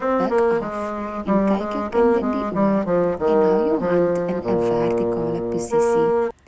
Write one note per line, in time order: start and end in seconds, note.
0.00 0.29 C4
0.29 0.60 A#3
0.60 1.23 G#3
1.26 1.58 G3
1.58 1.90 G#3
1.91 2.20 A#3
2.20 2.52 G#3
2.54 2.85 G3
2.85 3.16 F3
3.19 3.79 D#3
3.79 4.42 F3
4.42 5.68 A#2
5.70 6.31 A#3